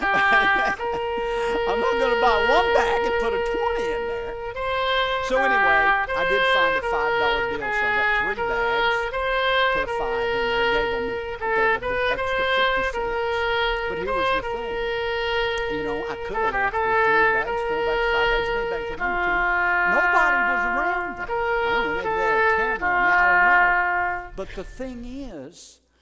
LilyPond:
\new Staff \with { instrumentName = "oboe" } { \time 4/4 \tempo 4 = 79 g'4 ais'2.~ | ais'2 c''4 g'4 | c''4 ais'4 gis'4 ais'4 | c''4 ais'2 a'8 b'8 |
c''4 ais'4. c''8 ais'4~ | ais'4. a'16 g'16 a'4 ais'4~ | ais'4 f'2. | ais'4 a'4 f'2 | }